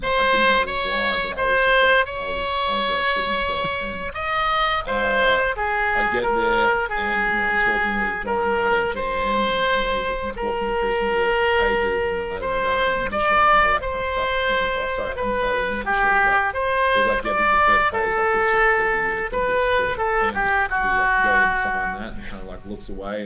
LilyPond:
\new Staff \with { instrumentName = "oboe" } { \time 4/4 \tempo 4 = 87 c''4 cis''4 c''4 cis''4~ | cis''2 dis''4 c''4 | gis'4 ais'4 gis'2 | ais'4 c''2 ais'4~ |
ais'2 c''4 d''4 | c''2 b'4 g'4 | c''4 d''4 a'2 | b'4 a'8 g'8 fis'2 | }